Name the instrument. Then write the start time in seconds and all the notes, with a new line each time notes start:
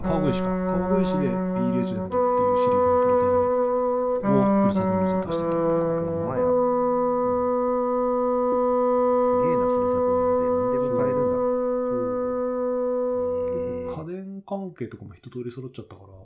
bassoon
0.02 F#3
2.09 B3
4.22 G3
4.73 F#3
5.25 E3
6.33 B3